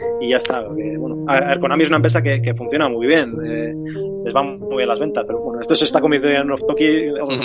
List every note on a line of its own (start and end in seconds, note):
0.00 0.66 A#3
0.67 1.31 D#3
1.31 1.94 F3
1.94 2.60 A#2
2.62 3.28 A#3
3.32 3.94 D#3
3.94 4.59 G3
4.60 5.26 G#3
5.29 5.89 A#3
5.89 6.55 C4
6.59 7.24 A3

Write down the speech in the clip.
y ya está. Que, bueno, a Konami es una empresa que, que funciona muy bien. eh, les van muy bien las ventas, pero bueno, esto se está convirtiendo en off topic. off